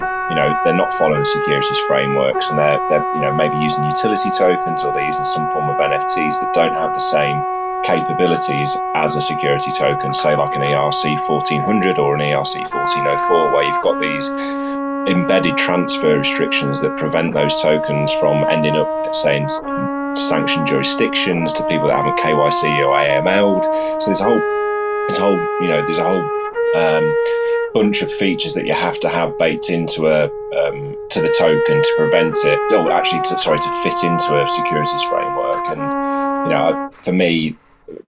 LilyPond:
\new Staff \with { instrumentName = "trombone" } { \time 4/4 \tempo 4 = 52 fis'4 gis'4 fis'2~ | fis'1~ | fis'2. f'4 | cis'2. dis'4~ |
dis'4 cis'4. dis'8 f'4 | dis'4 gis'2 ais'4 | gis'2. ais'4 | gis'8 fis'8 f'2 cis'4 | }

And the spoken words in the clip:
you know they're not following the securities frameworks and they're they're you know maybe using utility tokens or they're using some form of NFTs that don't have the same capabilities as a security token, say like an ERC 1400 or an ERC 1404, where you've got these embedded transfer restrictions that prevent those tokens from ending up, say, in, in sanctioned jurisdictions to people that haven't KYC or AML'd. So there's a whole, there's a whole, you know, there's a whole um, bunch of features that you have to have baked into a um, to the token to prevent it. Oh, actually, to, sorry, to fit into a securities framework. And you know, for me,